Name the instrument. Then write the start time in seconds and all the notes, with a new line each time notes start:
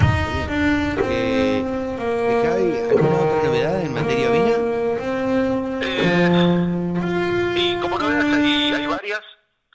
double bass
0.00 D#4
0.48 D4
1.00 C4
1.98 A#3
3.00 D#3
4.00 A#3
4.99 C4
6.02 F3
7.01 F4
7.98 D4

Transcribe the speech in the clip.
Está bien. Eh, eh, Javi, ¿alguna otra novedad en materia ovina? Eh, y como novedades hay, hay varias.